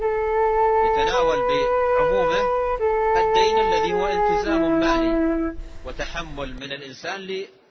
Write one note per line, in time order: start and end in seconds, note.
0.00 1.11 A4
1.11 2.78 B4
2.79 3.87 A4
3.87 4.43 G#4
4.45 5.56 E4